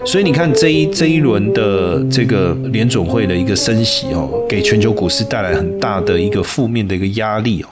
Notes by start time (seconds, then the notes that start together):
0.00 C4
0.23 B3
0.48 A3
0.72 G3
0.97 F3
1.44 G3
1.92 C3
3.06 C4
3.57 C#4
4.02 C4
4.29 A#3
4.53 G#3
5.00 C#4
5.47 G3
5.95 G#3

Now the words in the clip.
所以你看这一这一轮的这个联总会的一个升息哦，给全球股市带来很大的一个负面的一个压力哦。